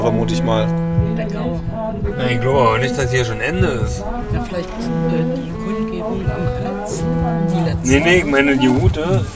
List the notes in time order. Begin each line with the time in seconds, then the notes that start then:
0.00 E3
2.09 B3
4.16 G#3
4.49 F#3
4.84 E3
5.53 A3
6.22 B3
6.94 E3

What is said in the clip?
vermute ich mal. Na, ich glaube aber nicht, dass hier schon Ende ist. Na, vielleicht äh, die Kundgebung am Hals, die letzte. Nee, nee, ich meine die Route,